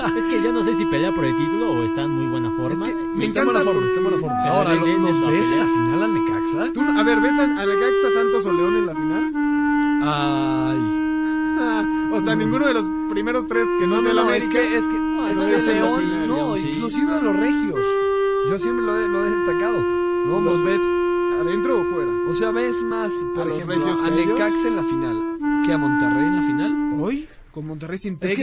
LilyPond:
\new Staff \with { instrumentName = "clarinet" } { \time 4/4 \tempo 4 = 71 e'1 | fis'4 b8 e'2~ e'8 | d'4 g'4 f'8 dis'8 d'4 | dis'1 |
f'4 dis'2. | d'4 g'4 f'2~ | f'1 | e'2 d'2 | }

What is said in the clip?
es que yo no sé si pelea por el título o está en muy buena forma. me está en buena forma, está en buena forma. Ahora, ¿los ves en la final al Necaxa? a ver, ¿ves a, Necaxa, Santos o León en la final? Ay... o sea, ninguno de los primeros tres que no, sea no, Es que, es que, es que León, no, inclusive a los regios. Yo siempre lo he, lo he destacado. ¿no? ¿Los ves adentro o fuera? O sea, ves más, por a ejemplo, a Necaxa en la final que a Monterrey en la final. ¿Hoy? Con Monterrey sin técnico.